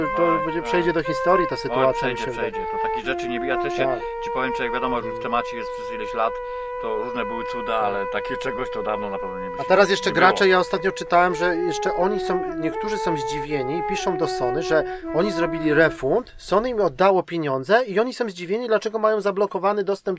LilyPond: \new Staff \with { instrumentName = "flute" } { \time 4/4 \tempo 4 = 120 c''4 ais'4 c''4 ais'4~ | ais'4 a'4 f'2 | ais'2 b'2~ | b'1~ |
b'1~ | b'2~ b'8 a'8 gis'4 | fis'4 e'8 a'4. gis'4 | fis'2 e'2 | }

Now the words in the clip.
to tak, będzie tak. przejdzie do historii ta Oj, sytuacja. mi przejdzie, przejdzie. To takich rzeczy nie Ja też się Tak. ci powiem, że jak wiadomo, że już w temacie jest przez ileś lat, to różne były cuda, Tak. ale takiego czegoś to dawno naprawdę nie było. A teraz jeszcze gracze, było. ja ostatnio czytałem, że jeszcze oni są, niektórzy są zdziwieni i piszą do Sony, że oni zrobili refund, Sony im oddało pieniądze i oni są zdziwieni, dlaczego mają zablokowany dostęp